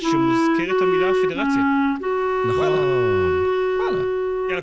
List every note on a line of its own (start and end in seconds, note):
0.00 0.65 E4
0.65 1.30 F#4
1.33 1.98 C#4
2.00 4.60 F#4